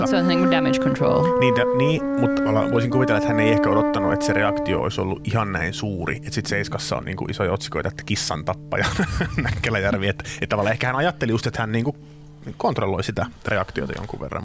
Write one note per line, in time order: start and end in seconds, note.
0.00 0.96 C4
0.96 1.93 B3
1.94 2.88 C#4
2.88 4.82 D4
4.82 13.28 D3